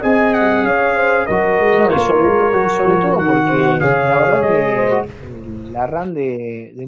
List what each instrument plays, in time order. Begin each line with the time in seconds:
0.00 tuba C4, trombone G#4, horn D#5, trumpet G#5
0.33 trumpet F#5
0.63 tuba C#4, horn C#5, trumpet F5
0.95 horn C5
1.25 tuba F#3, trombone F#4, horn A#4, trumpet D#5
1.59 tuba G#3
1.89 tuba A#3, trombone F4, trumpet C#5
2.25 tuba G#3
2.52 tuba F#3, trombone F#4
2.85 tuba F3
3.16 tuba D#3, trumpet F#5
3.45 horn C5
3.79 tuba C#3, trombone G#4, horn C#5, trumpet F5
4.41 tuba G#3, trumpet D#5
4.74 horn C5
4.90 trombone F#4